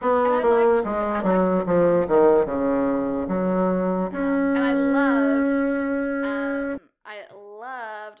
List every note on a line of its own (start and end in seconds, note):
0.01 0.41 B3
0.41 0.83 A#3
0.84 1.23 G#3
1.23 1.64 F#3
1.66 2.07 F3
2.07 2.45 D#3
2.45 3.27 C#3
3.28 4.10 F#3
4.11 6.78 C#4